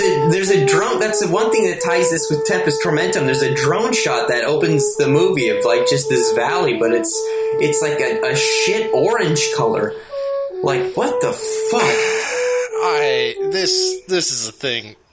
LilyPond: \new Staff \with { instrumentName = "horn" } { \time 4/4 \tempo 4 = 137 a'4 g'4 fis'8 gis'8 a'4 | b'4 a'2.~ | a'2~ a'16 gis'4 a'8.~ | a'16 b'4. a'4 gis'8 e'8.~ |
e'16 a'2.~ a'8.~ | a'2. cis''4 | fis'4 b'4 a'2 | b'4 a'4. g'8 fis'4 | }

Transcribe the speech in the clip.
a there's a drone. That's the one thing that ties this with Tempest Tormentum. There's a drone shot that opens the movie of like just this valley, but it's it's like a, a shit orange color. Like what the fuck? I this this is a thing.